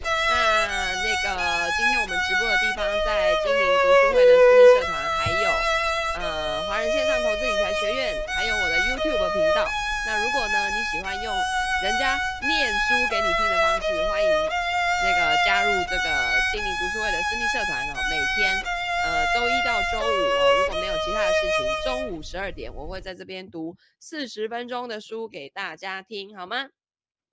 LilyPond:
\new Staff \with { instrumentName = "violin" } { \time 4/4 \tempo 4 = 87 e''4 fis''4 gis''4 fis''4 | dis''4 cis''4 b'4 e''4~ | e''4 dis''2. | fis''4 dis''4 gis''2 |
fis''2 gis''4 e''4 | dis''4 f''2 fis''4 | gis''2 fis''4 f''4~ | f''4 cis''4 dis''2 | }